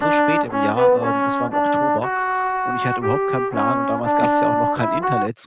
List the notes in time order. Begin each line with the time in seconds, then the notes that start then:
0.00 D4
0.51 C#4
0.75 B3
1.03 C#4
1.51 D4
2.02 F#4
3.02 G4
3.52 C#4
4.04 D4
4.78 E4
5.02 F#4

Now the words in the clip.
so spät im Jahr, ähm, es war im Oktober und ich hatte überhaupt keinen Plan und damals gab es ja auch noch kein Internet